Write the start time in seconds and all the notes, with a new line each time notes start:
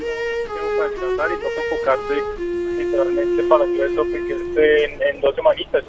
0.00 A#4
0.47 G#4
0.97 F#4
1.19 G#4
1.40 A#4
1.90 G#4
2.37 F4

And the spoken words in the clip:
tengo mucho tiempo para descansar y toca enfocarse literalmente para yo eso que esté en, en, dos semanitas